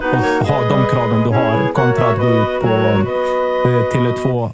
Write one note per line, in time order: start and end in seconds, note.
0.00 0.22 B3
0.00 0.43 D#4
0.00 0.45 F#4
0.00 0.21 B4
0.21 0.44 A#3
0.21 0.43 C#5
0.43 0.67 G#3
0.43 1.30 G#4
0.43 1.29 B4
0.43 1.30 D#5
0.67 0.89 G3
0.89 1.30 G#3
1.29 1.51 C#4
1.29 1.74 E4
1.29 1.73 G#4
1.29 1.73 C#5
1.52 1.73 B3
1.73 2.17 A#3
1.73 4.35 F#4
1.73 2.18 C#5
1.73 1.95 F#5
1.95 2.17 E5
2.17 2.60 B3
2.17 2.60 B4
2.17 2.62 D#5
2.60 3.05 F#3
2.60 3.03 A#4
2.60 3.05 C#5
3.03 3.92 B3
3.03 4.34 B4
3.03 4.35 D#5
3.92 4.35 B2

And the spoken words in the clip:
och ha de kraven du har kontra att gå ut på eh, Tele2.